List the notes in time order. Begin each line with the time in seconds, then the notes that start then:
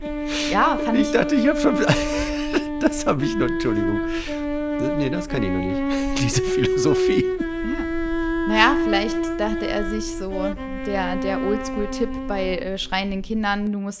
0.00 D4
3.20 E4
4.25 D4
5.27 C#4
6.33 F#4
7.38 E4
10.30 D4
10.55 C4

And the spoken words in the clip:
Ja, fand ich. Ich dachte, ich habe schon. das habe ich noch. Entschuldigung. Nee, das kann ich noch nicht. Diese Philosophie. Ja. Naja, vielleicht dachte er sich so, der, der Oldschool-Tipp bei äh, schreienden Kindern, du musst